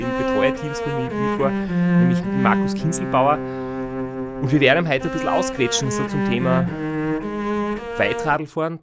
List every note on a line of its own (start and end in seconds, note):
0.00 0.55 C4
0.55 1.10 A#3
1.10 1.38 G#3
1.41 1.67 G3
1.67 2.22 F3
2.22 2.78 G3
2.78 5.00 C3
5.00 5.55 C4
5.55 5.82 A#3
5.82 6.09 G#3
6.09 6.37 G3
6.39 6.67 F3
6.69 7.21 D#3
7.21 7.77 G#3
7.77 8.33 A#3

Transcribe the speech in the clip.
in Betreuerteams bei mir mit war, nämlich mit dem Markus Kinselbauer. Und wir werden heute ein bisschen ausquetschen, so zum Thema Weitradlfahren,